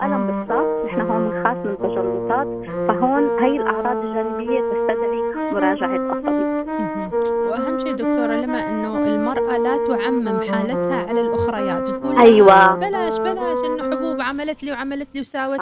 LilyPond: \new Staff \with { instrumentName = "bassoon" } { \time 4/4 \tempo 4 = 135 g4 dis4 f2 | ais,2 f4 ais4 | a2 ais2 | dis'8 d'8 c'4 d'4 dis'4 |
ais4 c'4 d'4 dis'4 | d'4 ais2 a8 g8 | f4 ais4 c'4 c4 | f4 a4 b4 c'4 | }